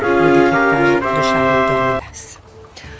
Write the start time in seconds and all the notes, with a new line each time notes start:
0.00 C#4 F4 G#4 F5
0.52 G4 A#4
0.76 F4
1.01 C4 G4 C5 E5